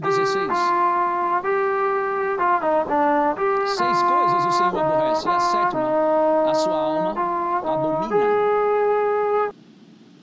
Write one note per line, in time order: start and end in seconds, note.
0.03 0.49 G4
0.49 1.43 F4
1.43 2.38 G4
2.39 2.61 F4
2.61 2.85 D#4
2.88 3.36 D4
3.37 3.77 G4
3.77 4.73 F4
4.75 5.22 D#4
5.26 5.73 F4
5.73 7.15 D#4
7.15 7.63 F4
7.63 8.10 D#4
8.10 9.51 G#4